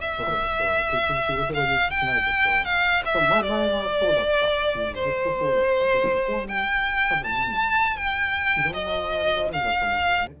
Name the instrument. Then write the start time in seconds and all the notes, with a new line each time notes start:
violin
0.00 E5
1.54 F5
1.90 G5
2.64 F5
3.05 E5
3.42 D5
4.94 C5
6.48 G5
7.23 A5
7.96 G5
8.73 D#5
9.52 F5